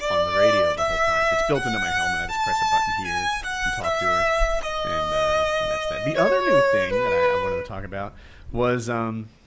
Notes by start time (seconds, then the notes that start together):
0.00 D5
0.77 E5
1.54 F#5
2.28 A5
3.04 G#5
3.43 F#5
3.83 E5
4.62 D#5
6.15 C#5
6.90 B4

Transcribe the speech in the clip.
on the radio the whole time. It's built into my helmet. I just press a button here and talk to her, and uh, and that's that. The other new thing that I, I wanted to talk about was um,